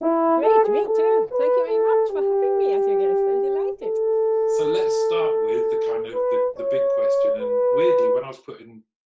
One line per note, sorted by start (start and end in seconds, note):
0.01 0.42 E4
0.42 0.63 A4
0.63 0.85 G#4
0.85 1.28 A4
1.31 1.67 B4
1.67 2.09 A4
2.09 3.78 G4
3.81 6.12 A4
6.12 6.54 B4
6.56 7.38 C#5
7.38 8.23 B4